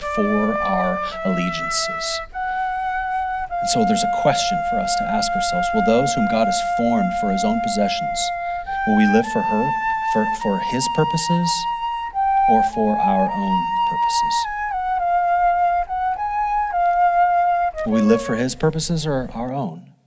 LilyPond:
\new Staff \with { instrumentName = "flute" } { \time 4/4 \tempo 4 = 104 d''2 e''2 | fis''2 f''2~ | f''1~ | f''2. g''4 |
a''2 ais''2~ | ais''4 g''4 gis''4 ais''4~ | ais''4 gis''8 fis''8 f''4. fis''8 | gis''4 f''4.~ f''16 dis''16 cis''4 | }